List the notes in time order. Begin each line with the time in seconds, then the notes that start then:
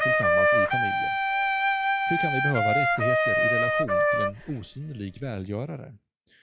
0.00 D#5
0.22 D5
0.69 G5
2.54 F5
2.99 D#5
3.88 D5